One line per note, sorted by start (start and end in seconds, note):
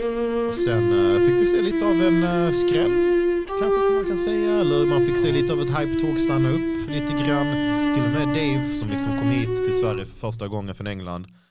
0.00 0.56 A#3
0.56 1.71 F4
1.71 2.28 E4
2.30 3.45 F4
3.48 4.03 G4
4.03 5.75 F4
5.75 6.87 E4
6.87 8.87 D4
8.87 9.44 C#4
9.44 10.01 F#4